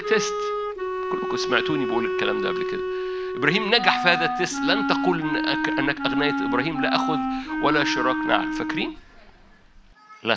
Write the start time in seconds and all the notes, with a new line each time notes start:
0.00 G#4
0.75 F#4
3.74 B3
4.49 C#4
5.19 D#4
5.96 C#4
6.70 C4
7.44 D#4